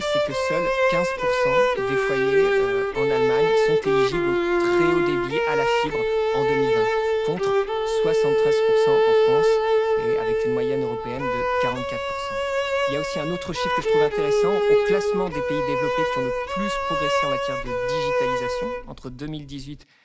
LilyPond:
\new Staff \with { instrumentName = "violin" } { \time 4/4 \tempo 4 = 102 d''8 c''4. b'4 g'4~ | g'4 a'4. g'8 f'4~ | f'4 ais'4 a'2~ | a'8 g'8 a'2.~ |
a'2. b'4 | cis''2. b'8 a'8 | gis'2 b'2 | cis''2 b'2 | }